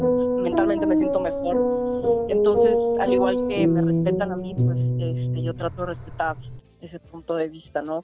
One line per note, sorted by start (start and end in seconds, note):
0.00 0.51 B3
0.52 0.76 E4
0.76 1.00 D#4
1.00 1.51 C#4
1.51 2.02 B3
2.03 2.28 A#3
2.28 2.54 G#3
2.54 3.05 A#3
3.05 3.55 B3
3.56 4.06 E3
4.06 4.56 F#3
4.57 5.58 B2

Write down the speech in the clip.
mentalmente me siento mejor. Entonces, al igual que me respetan a mí, pues este, yo trato de respetar ese punto de vista, ¿no?